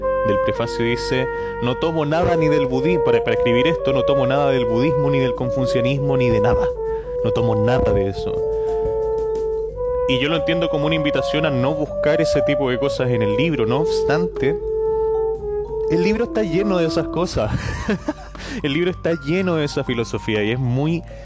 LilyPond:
\new Staff \with { instrumentName = "horn" } { \time 4/4 \tempo 4 = 111 c''4 ais'2. | b'4 ais'4 b'4 cis''4 | b'2 cis''4 b'4~ | b'8 a'8 b'2 a'4~ |
a'2 b'4 cis''4~ | cis''2 d''4. cis''8 | b'4 a'4. gis'8 a'4~ | a'8 gis'8 a'4 e'2 | }